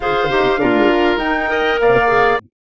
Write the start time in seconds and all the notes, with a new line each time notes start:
0.00 F4 G#4 C5 F5
0.29 D#4 G4
0.58 D4 F4 A#4
1.16 D#4 G5
1.48 A#4 D#5
1.79 A#3 D5 F5
2.07 G#4